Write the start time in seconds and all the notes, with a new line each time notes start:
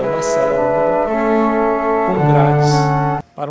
0.00 G#3 E4 B4 E5
0.55 D4
1.05 A3 C#4 A4
2.13 D3 D4 F#5
2.67 C#4